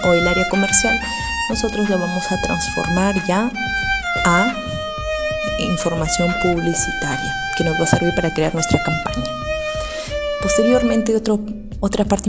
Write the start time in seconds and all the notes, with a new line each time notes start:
0.00 F5
0.52 G5
1.00 A#5
1.52 G#5
3.54 G5
4.02 F5
4.52 D#5
6.04 F5
6.56 G5
8.56 F5
9.05 D#5
10.09 D5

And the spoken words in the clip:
o el área comercial, nosotros lo vamos a transformar ya a información publicitaria que nos va a servir para crear nuestra campaña. Posteriormente, otro, otra parte